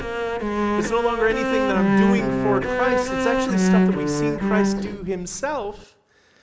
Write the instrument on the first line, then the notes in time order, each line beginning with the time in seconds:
cello
0.00 A#3
0.40 G#3
0.86 A#3
1.31 C4
1.74 G3
2.17 C3
2.64 B3
3.06 C4
3.49 F#3
3.94 D3
4.40 G3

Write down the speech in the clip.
It's no longer anything that I'm doing for Christ, it's actually stuff that we've seen Christ do himself